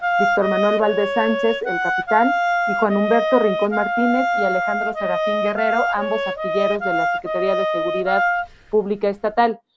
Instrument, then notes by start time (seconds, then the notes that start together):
clarinet
0.00 F5
0.39 D#5
0.80 C#5
1.63 F#5
2.06 F5
2.86 D#5
3.69 F5
4.93 D#5
5.54 F5
5.97 C#5
6.36 D#5
6.79 F5
7.24 D#5
8.04 F5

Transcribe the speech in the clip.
Víctor Manuel Valdés Sánchez, el capitán, y Juan Humberto Rincón Martínez y Alejandro Serafín Guerrero, ambos artilleros de la Secretaría de Seguridad Pública Estatal.